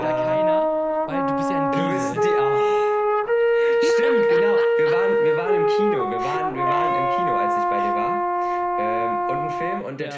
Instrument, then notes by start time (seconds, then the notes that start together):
trombone
0.00 D#4
1.09 C#4
2.16 G#4
3.27 A#4
5.45 G#4
5.98 F#4
6.54 F4